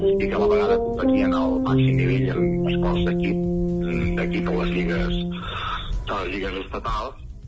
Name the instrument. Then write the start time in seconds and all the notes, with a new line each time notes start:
tuba
0.00 G3
0.35 G#3
0.66 A#3
1.02 C4
1.67 C3
2.35 F3